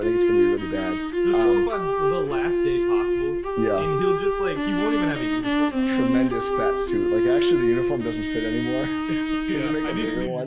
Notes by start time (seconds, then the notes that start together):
0.02 F4
0.57 D#4
1.12 F4
1.70 G4
2.30 F4
3.43 G4
4.56 D4
5.15 D#4
5.43 D4
5.71 C4
6.30 G4
6.87 F4
7.99 D#4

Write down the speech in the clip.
I think it's going to be really bad. He'll show Um, up on the last day possible. Yeah. and he'll just like he won't even have a uniform on. Tremendous fat suit. Like actually, the uniform doesn't fit anymore. Can Yeah, you make a bigger new one?